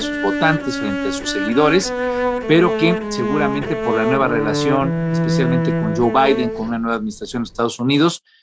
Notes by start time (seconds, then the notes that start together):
0.00 D4
0.60 C#4
1.23 D4
1.52 C#4
1.82 B3
2.41 A3
3.01 G#3
3.64 A3
4.21 D3
4.81 E3
6.02 A3